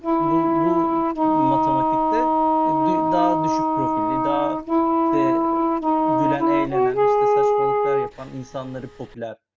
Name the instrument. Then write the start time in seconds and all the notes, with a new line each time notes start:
saxophone
0.00 E4
1.13 D#4
4.63 E4
5.79 D#4
6.37 E4
6.68 F#4
6.93 G#4